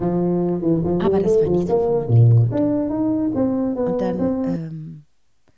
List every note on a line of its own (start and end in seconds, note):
0.00 0.61 F3
0.61 0.82 E3
0.84 1.03 F3
1.03 1.23 G3
1.23 1.44 A3
1.45 1.66 F3
1.68 2.07 A#3
2.07 2.49 A#2
2.51 2.89 D4
2.89 3.31 D#4
3.34 3.75 C4
3.75 4.17 B3
4.18 4.56 C4